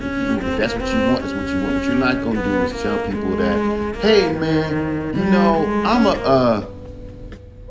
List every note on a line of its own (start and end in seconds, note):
0.00 0.40 C#4
0.41 0.61 C4
0.63 0.80 A#3
0.80 1.20 C4
1.20 2.30 C#4
2.35 2.71 B3
2.71 3.11 A#3
3.13 3.94 G#3
3.94 4.34 A#3
4.34 5.14 D#3
5.14 5.54 G3
5.54 5.92 G#3
5.92 6.13 C#4
6.16 6.36 A#3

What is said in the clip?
If you if that's what you want, that's what you want. What you're not gonna do is tell people that, hey man, you know, I'm a uh